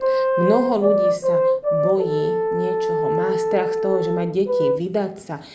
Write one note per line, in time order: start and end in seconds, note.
0.00 0.79 C5
0.81 1.21 D5
1.22 1.62 C5
1.63 1.98 D5
1.98 4.40 A4
4.45 4.82 B4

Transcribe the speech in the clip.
Mnoho ľudí sa bojí niečoho, má strach z toho, že má deti, vydať sa,